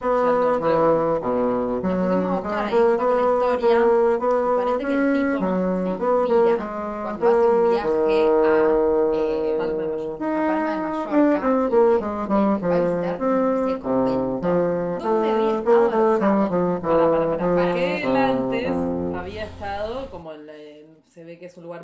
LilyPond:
\new Staff \with { instrumentName = "bassoon" } { \time 4/4 \tempo 4 = 100 b4 e4 b,4 fis4 | gis8 ais8 b4 ais4 b4 | cis'4 fis4 b8 ais8 gis4 | ais4 dis2.~ |
dis4 dis'4. d'8 c'8 ais8 | gis8 g8 f4 c'4 c4 | f4 a4 ais8 a8 g8 f8 | e4 f4 c4 f,4 | }